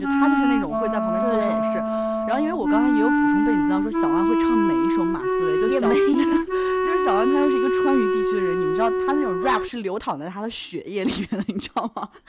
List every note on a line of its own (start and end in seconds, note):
0.00 0.65 C#4
0.68 2.61 A3
2.61 3.90 D4
3.90 5.18 E4
5.18 5.80 F#4
5.80 6.11 G4
6.11 6.43 E4
6.47 9.68 F#4